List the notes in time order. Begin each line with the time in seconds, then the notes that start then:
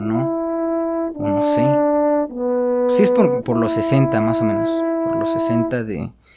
0.00 E4
1.14 D4
2.29 B3
3.42 E4